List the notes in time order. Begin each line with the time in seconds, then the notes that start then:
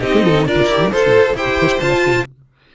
0.00 C4 D#4 G4 D#5
0.24 A4
0.45 D4 F4 A#4 D5
0.65 E4 G4
0.91 F4 A4 C5
1.34 E4 G4 C5 G5
1.79 F4 A5